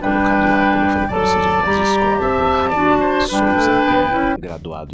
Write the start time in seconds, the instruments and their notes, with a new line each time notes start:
0.00 bassoon G3, clarinet D4, oboe B4, flute G5
1.07 bassoon F#3, clarinet A4, oboe D5, flute A5
1.65 bassoon G3, clarinet G4, flute A#5
2.18 bassoon C4, oboe E5, flute A5
2.69 bassoon D4, clarinet F#4, oboe D5
3.00 oboe C5
3.28 bassoon G3, clarinet D4, oboe B4, flute G5
3.54 bassoon A3
3.85 bassoon B3
4.09 bassoon C#4, clarinet E4